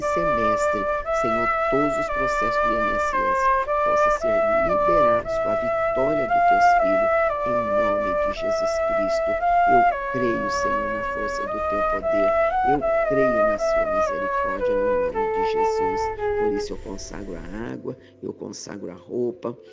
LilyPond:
\new Staff \with { instrumentName = "flute" } { \time 4/4 \tempo 4 = 115 d''2 e''2 | d''2 c''4 d''4 | e''4 d''4 e''2 | f''4 e''4 d''2 |
e''2 f''4 cis''4~ | cis''2 dis''4 e''4 | fis''8 e''8 dis''4 e''8 dis''8 cis''4 | b'4 a'2 gis'4 | }